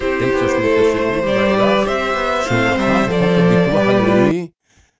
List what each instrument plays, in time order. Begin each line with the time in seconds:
0.00 cello C4, viola E4, violin G4 C5
0.32 cello B3
0.62 cello A3, violin A4
0.94 violin C5
1.21 cello G3, viola G4, violin D5
1.56 violin B4
1.85 cello C4, violin C5 E5
2.14 cello B3
2.47 cello A3, viola C4, violin F5
2.77 cello G3, violin E5
3.07 cello F3, viola A4, violin D5
3.70 cello G3, viola G4, violin B4
4.03 viola F4